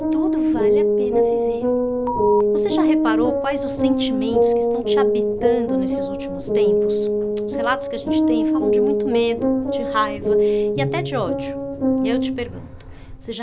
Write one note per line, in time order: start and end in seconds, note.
0.00 0.54 D#4
0.56 1.10 G#3
1.12 1.60 A#3
1.60 2.14 B3
2.16 2.69 G#3
2.69 3.23 D#4
3.23 3.77 C#4
3.77 4.31 C4
4.32 4.83 A#3
4.83 5.37 G#3
5.41 5.67 A#3
5.67 5.90 C4
5.90 6.43 C#4
6.47 7.51 G#3
7.51 8.05 C#4
8.06 8.60 D#4
8.60 9.11 G#3
9.11 9.37 A#3
9.40 9.65 C4
9.65 10.18 C#4
10.23 10.75 G#3
10.75 11.26 C#3
11.26 11.79 C#4
11.81 12.34 C4